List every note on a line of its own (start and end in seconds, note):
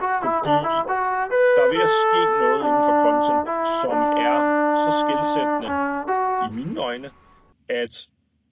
0.00 0.22 F#4
0.22 0.43 E4
0.44 0.63 D4
0.63 0.85 E4
0.88 1.30 F#4
1.30 1.74 B4
1.74 2.61 A4
2.61 3.45 D4
3.45 3.89 E4
3.90 5.64 D4
5.66 6.07 C#4
6.07 6.50 F#4